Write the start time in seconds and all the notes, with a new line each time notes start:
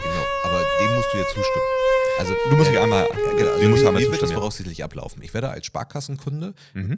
0.00 C#5
1.35 C5
2.23 A#4
3.14 G#4